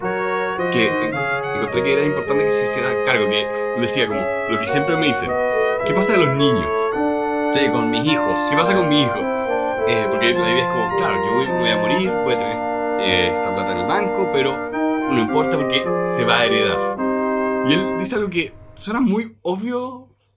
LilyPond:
<<
  \new Staff \with { instrumentName = "trumpet" } { \time 4/4 \tempo 4 = 106 cis''4 dis''4 f''8 fis''8 dis''4~ | dis''2.~ dis''16 e''8.~ | e''16 fis''4 dis''4 e''4 cis''8.~ | cis''16 fis''2 a''4 g''8.~ |
g''2~ g''16 a''4 ais''8.~ | ais''16 a''4 f''2~ f''8.~ | f''2 g''4 f''8 dis''8 | d''2 c''2 | }
  \new Staff \with { instrumentName = "horn" } { \time 4/4 ais'4 c''4 cis''2 | c''2.~ c''16 cis''8.~ | cis''4~ cis''16 b'2 a'8.~ | a'2~ a'16 d''4.~ d''16~ |
d''16 c''2. ais'8.~ | ais'16 c''4 ais'2~ ais'8.~ | ais'2. c''4~ | c''4 b'4 g'2 | }
  \new Staff \with { instrumentName = "trombone" } { \time 4/4 fis'2 gis'4 ais'4 | gis'1~ | gis'16 fis'2 e'4.~ e'16~ | e'16 d'2 f'4.~ f'16~ |
f'16 e'8 d'8 e'4 f'4.~ f'16~ | f'16 dis'4 d'2~ d'8.~ | d'2 dis'8 f'8 g'4 | gis'4 g'8 f'8 dis'2 | }
  \new Staff \with { instrumentName = "tuba" } { \time 4/4 fis4 f8 dis8 cis4 fis4 | gis2.~ gis16 cis'8.~ | cis'16 ais4 b8 a8 gis4 a8.~ | a16 d'2. ais8.~ |
ais16 c'8 ais8 a8 g8 f4 g8.~ | g16 f4 ais2~ ais8.~ | ais2 dis'4 c'4 | f4 g4 c'2 | }
>>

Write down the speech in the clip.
que en- encontré que era importante que se hiciera cargo, que decía como, lo que siempre me dicen, ¿qué pasa de los niños? Sí, con mis hijos. ¿Qué pasa con mi hijo? Eh, porque la idea es como, claro, yo voy- me voy a morir, voy a tener eh, esta plata en el banco, pero no importa porque se va a heredar. Y él dice algo que suena muy obvio,